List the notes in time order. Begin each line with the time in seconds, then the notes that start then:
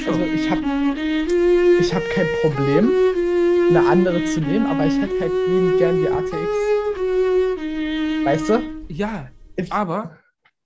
0.00 D#4
0.62 C#4
0.96 D#4
1.26 F4
1.89 A#4
2.53 G#4
2.83 F#4
3.13 F4
4.09 D#4
4.43 C#4
5.06 F#4
6.31 G#4
6.96 F#4
7.56 D#4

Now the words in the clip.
Shop. Also ich habe ich hab kein Problem, eine andere zu nehmen, aber ich hätte halt liebend gern die ATX. Weißt du? ja, Ich, Aber,